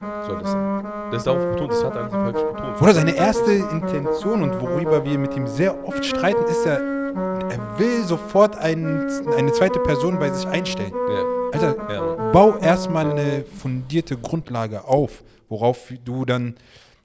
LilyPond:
\new Staff \with { instrumentName = "bassoon" } { \time 4/4 \tempo 4 = 143 gis4 g4 gis4 f4 | ais8 gis8 g8 dis8 gis4 cis'8 c'8 | ais8 gis8 fis8 dis8 gis8 fis8 f8 dis8 | cis2 cis'8 c'8 ais4 |
cis'4 fis4 gis2~ | gis4 cis'4 ais4 b4 | fis2 b4. a8 | gis8 e8 a8 gis8 fis4 d4 | }